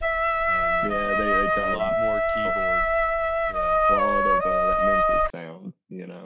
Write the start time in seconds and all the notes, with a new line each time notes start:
0.01 E5
0.89 D#5
1.78 E5
3.53 D#5
3.97 C#5
4.40 D#5